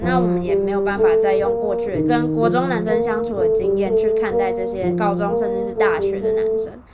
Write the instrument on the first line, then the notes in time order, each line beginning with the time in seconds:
tuba
0.01 F3
0.47 G3
0.97 A3
1.43 A#3
1.94 D#3
2.41 F3
2.87 A#3
3.37 A3
3.62 G3
3.85 A3
4.30 A#3
4.81 F3
5.28 A#3
5.75 A3
5.98 G3
6.21 A3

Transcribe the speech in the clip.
那我们也没有办法再用过去跟国中男生相处的经验去看待这些高中甚至是大学的男生，